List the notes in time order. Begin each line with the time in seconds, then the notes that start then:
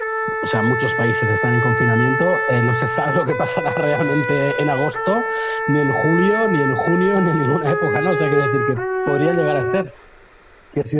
0.00 A4
3.29 B4
4.94 A4
7.66 G#4
8.77 F#4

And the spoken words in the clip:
O sea, muchos países están en confinamiento. Eh, no se sabe lo que pasará realmente en agosto, ni en julio, ni en junio, ni en ninguna época, ¿no? O sea, quiere decir que podría llegar a ser que si